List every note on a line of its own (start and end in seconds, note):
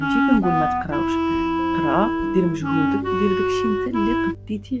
0.00 0.41 C#4
0.41 0.84 B3
0.89 2.61 E4
2.61 3.02 C#4
3.02 3.88 F#4
3.91 4.34 E4